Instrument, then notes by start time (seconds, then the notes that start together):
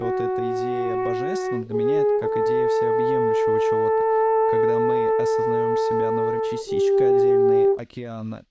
horn
0.00 F#4
1.69 G#4
2.22 A4
6.67 G4